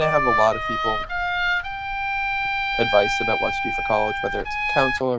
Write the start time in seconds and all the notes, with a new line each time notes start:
0.00 D5
0.50 D#5
1.09 F5
1.63 G5
4.45 G#5